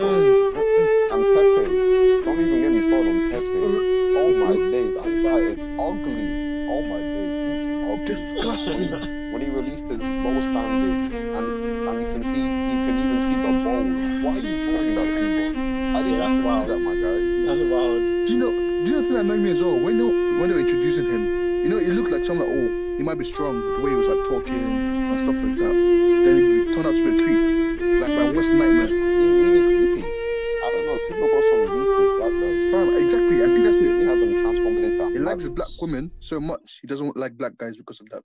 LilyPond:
\new Staff \with { instrumentName = "viola" } { \time 4/4 \tempo 4 = 54 g'8 a'8 g'8 fis'8 e'4 fis'4~ | fis'8 e'8 d'2.~ | d'4 c'4 ais4 c'4~ | c'4 dis'4 c'4 f'4~ |
f'1~ | f'4 g'4 c'4 f'4 | e'4 f'16 d'16 e'8 f'4 ais'4 | a'8 g'8 f'2. | }